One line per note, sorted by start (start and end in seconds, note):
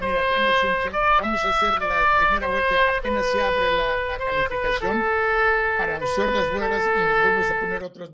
0.00 0.90 C5
0.92 1.22 D5
1.22 1.80 E5
1.80 2.40 D5
2.41 3.01 C5
3.03 4.19 B4
4.19 4.49 C5
4.49 4.79 B4
4.80 6.00 A4
6.00 6.60 B4
6.60 7.80 A4